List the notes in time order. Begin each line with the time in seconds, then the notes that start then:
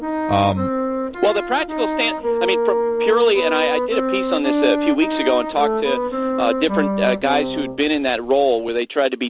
0.00 D#4
0.55 C4
1.13 F4
1.68 D#4
2.22 A#3
3.33 B3
3.89 C4
4.41 D4
4.99 D#4
5.56 A3
5.83 B3
6.10 C4
6.67 G3
7.20 C3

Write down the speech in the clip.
Um, well, the practical stand, I mean, purely, and I, I did a piece on this a few weeks ago and talked to uh, different uh, guys who had been in that role where they tried to be